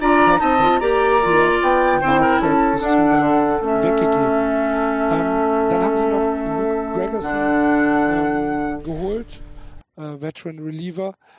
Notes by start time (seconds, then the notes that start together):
0.00 D4 F4 D5 A#5
0.36 C4 D#4 D#5 A5
0.61 F4
0.78 A#3 G4 D5 A#5
1.22 F4
1.61 B3 G5
2.00 C4 E4 C5
2.21 A#4
2.39 C#4 A4 A5
2.76 D4
2.83 F#5
3.19 D3
3.61 A3 C#4 E5
7.21 D3 D4 F#5